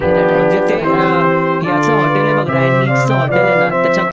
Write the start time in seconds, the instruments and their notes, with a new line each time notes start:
0.00 tuba F3, trombone B3, horn D4, trumpet G4
0.81 tuba E3, trombone C4, horn G4, trumpet C5
1.63 tuba D3, trombone F4, horn A4, trumpet D5
2.07 horn B4
2.46 tuba C3, trombone G4, horn C5, trumpet E5
2.86 trombone C4, horn D5, trumpet F5
3.09 horn E5, trumpet G5
3.28 tuba F3, trombone B3, horn D5, trumpet F5
3.70 trombone C4, horn C5, trumpet E5